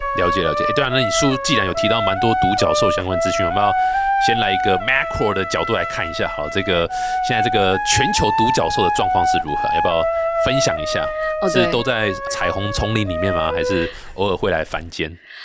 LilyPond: \new Staff \with { instrumentName = "flute" } { \time 4/4 \tempo 4 = 138 cis''4 d''4 e''4 cis''4 | e''4 fis''4 d''4 e''4 | fis''4 g''4 fis''4 e''4~ | e''2.~ e''8. fis''16~ |
fis''4.~ fis''16 gis''4 a''4 gis''16~ | gis''8. fis''4 gis''4 e''4~ e''16~ | e''8. dis''2~ dis''16 cis''4~ | cis''2 dis''4 b'4 | }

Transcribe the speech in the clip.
了解了解，哎，对啊，那你书既然有提到蛮多独角兽相关资讯，我们要 先来一个 macro 的角度来看一下，好，这个 现在这个全球独角兽的状况是如何？要不要分享一下？是都在彩虹丛林里面吗？还是偶尔会来凡间？